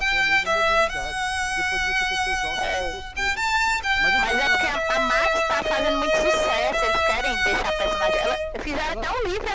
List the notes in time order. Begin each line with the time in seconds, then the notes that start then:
0.00 G5
0.45 E5
0.89 F#5
3.16 G5
3.36 A5
3.83 G5
4.26 F#5
4.73 E5
5.62 D#5
6.72 E5
7.19 F#5
7.64 D#5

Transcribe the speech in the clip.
a ter a mesma mobilidade depois de você ter seus ossos É. retorcidos. Mas, Mas é porque vai- a, Max tá fazendo muito sucesso, eles querem deixar a personagem. Ela, fizeram Ela- até um livro